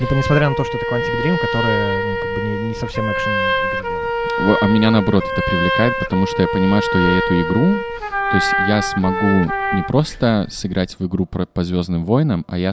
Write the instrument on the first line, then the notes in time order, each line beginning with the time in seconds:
oboe
0.00 C5
0.43 A#4
2.93 C5
3.83 A#4
5.19 C5
6.10 A#4
8.00 G#4
8.10 G4
9.02 A4
9.47 G4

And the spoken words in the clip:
Не- Несмотря на то, что это Quantic Dream, которые ну, как бы не, не совсем экшен игры делают. Во- А меня, наоборот, это привлекает, потому что я понимаю, что я эту игру, то есть я смогу не просто сыграть в игру про, по Звездным войнам, а я,